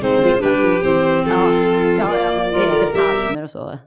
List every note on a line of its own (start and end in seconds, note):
0.00 0.41 G#3
0.00 0.38 C4
0.00 0.21 D#4
0.00 0.41 C5
0.21 0.41 F4
0.38 0.61 G3
0.38 0.80 D4
0.38 1.24 G4
0.38 0.82 B4
0.61 0.82 F3
0.82 1.24 E3
0.82 2.08 C4
0.82 1.24 C5
1.24 2.07 F3
1.24 2.50 F4
1.24 2.07 A4
2.07 2.69 A#3
2.07 2.50 A#3
2.07 2.91 D5
2.50 2.92 F4
2.50 3.35 A#4
2.69 2.90 A3
2.92 3.35 G3
2.92 3.34 G4
2.92 3.35 E5